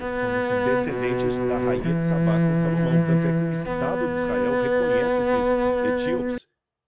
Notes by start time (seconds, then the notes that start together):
0.00 B3
0.87 B2
1.83 E3
3.65 B3